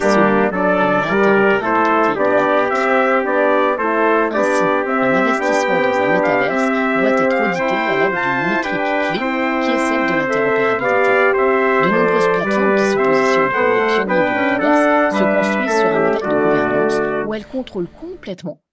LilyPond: <<
  \new Staff \with { instrumentName = "trumpet" } { \time 4/4 \tempo 4 = 111 g'4 d''2 c''4 | d''4 e''4 d''4 c''4 | d''4 e''4 g''4. f''8 | e''4. f''8 g''4 a''4 |
g''2. e''4 | f''4 e''4 d''2 | e''4 fis''4 g''4 fis''4 | e''2 d''2 | }
  \new Staff \with { instrumentName = "trumpet" } { \time 4/4 d'4 a'4 ais'4 a'4 | g'2. a'4 | g'1~ | g'2 c''2 |
b'4 c''2. | d''4 c''2 b'4 | c''2 b'4 a'4 | b'4 a'8 g'8 fis'2 | }
  \new Staff \with { instrumentName = "horn" } { \time 4/4 ais4 d'4 g'4 e'4 | d'4 c'4 d'4 e'4 | d'4 c'4 d'8 c'8 d'4 | c'2~ c'8 g'8 f'8 e'8 |
d'4 e'2 a'4 | g'2 a'4 g'4~ | g'4 a'4 d'2~ | d'4 cis'4 a2 | }
  \new Staff \with { instrumentName = "bassoon" } { \time 4/4 g4 fis4 g4 a4 | b4 c'4 b4 a4 | b4 c'4 b2 | c'2 e'4 f'4 |
g'4 c'2. | b4 c'4 f4 g4 | c'4 b8 a8 b8 cis'8 d'4 | g4 a4 d2 | }
>>